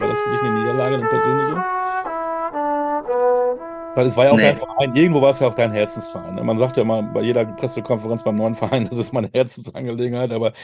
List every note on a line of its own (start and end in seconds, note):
0.00 1.02 G#4
1.02 1.53 A4
1.55 2.05 F#4
2.05 2.52 E4
2.52 3.03 D4
3.06 3.55 B3
3.55 9.15 E4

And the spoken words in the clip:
War das für dich eine Niederlage, eine persönliche? Weil es war ja auch nee. dein Verein, irgendwo war es ja auch dein Herzensverein. Ne? Man sagt ja mal bei jeder Pressekonferenz beim neuen Verein, das ist meine Herzensangelegenheit, aber